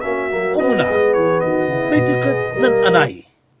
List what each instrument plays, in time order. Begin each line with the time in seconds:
0.00 tuba A#3, trombone C#4, horn F#4, trumpet E5
0.30 tuba F#3, trombone A#3
0.58 tuba B3, trombone B3, trumpet D#5
0.88 tuba G#3, horn G#4
1.13 tuba E3, trumpet C#5
1.40 tuba D#3, horn F#4, trumpet D#5
1.67 tuba C#3, horn E4
1.94 tuba B2, horn F#4
2.22 horn G#4
2.52 tuba G3, trombone A#3, horn A#4